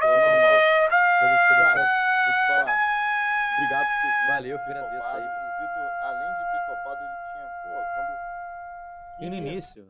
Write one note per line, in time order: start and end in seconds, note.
0.00 0.88 D#5
0.90 1.75 F5
1.75 2.64 F#5
2.66 4.42 G#5
4.42 9.71 F5